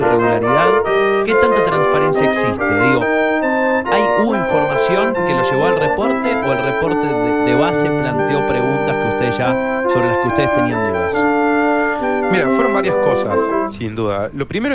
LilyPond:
<<
  \new Staff \with { instrumentName = "trumpet" } { \time 4/4 \tempo 4 = 140 ais'8 c''8 d''4 dis''4 f''8 dis''8 | d''4 dis''4 f''4 g''4 | a''4 ais''4 g''2 | a''2 e''8 f''8 g''4 |
fis''2. g''4~ | g''2. a''4 | g''4 a''8 g''8 f''2 | g''8 f''8 e''4 d''4 c''4 | }
  \new Staff \with { instrumentName = "horn" } { \time 4/4 f'4 ais'2 c''4 | g'4. c''8 ais'2 | c''4 d''4 c''2~ | c''2 g'8 a'8 ais'8 a'8~ |
a'2. ais'4~ | ais'2 c''2 | d''4 a'2. | g'2~ g'8 f'8 e'4 | }
  \new Staff \with { instrumentName = "trombone" } { \time 4/4 d'8 dis'8 f'4 g'4 f'4~ | f'4 dis'8 gis'8 g'8 f'8 dis'4~ | dis'4 f'4 e'8 d'8 e'4 | f'4 c'8 d'8 e'2 |
d'1~ | d'2 e'4 f'4~ | f'4 e'4 d'2~ | d'4 c'4 b4 c'8 e'8 | }
  \new Staff \with { instrumentName = "tuba" } { \time 4/4 ais4. a8 g4 a4 | b4 c'4 d'4 dis'4 | c'4 ais4 c'8 ais8 a8 g8 | f8 g8 a8 ais8 c'4 cis'4 |
d'2 d4 g4~ | g2 c'4 f'4 | e'8 d'8 cis'4 d'2 | b4 c'4 g4 a8 g8 | }
>>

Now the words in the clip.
de irregularidad? ¿Qué tanta transparencia existe? Digo, ¿hay, ¿hubo información que lo llevó al reporte o el reporte de, de base planteó preguntas que ustedes ya, sobre las que ustedes tenían dudas? Mira, fueron varias cosas, sin duda. Lo primero